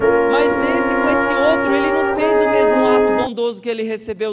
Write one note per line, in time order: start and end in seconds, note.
0.00 0.54 A#3
0.00 2.15 C#4
0.00 1.64 F4
0.00 2.18 A#4
0.57 1.09 C4
1.09 2.70 C#4
1.64 2.18 G4
2.18 3.27 D#4
2.18 3.27 G#4
2.70 3.25 C4